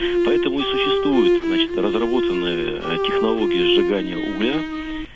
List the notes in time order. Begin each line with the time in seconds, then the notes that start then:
0.00 F4
0.58 G4
1.12 F4
1.42 E4
1.67 F4
2.81 G4
3.38 F4
3.93 D#4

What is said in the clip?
Поэтому и существуют, значит, разработанные технологии сжигания угля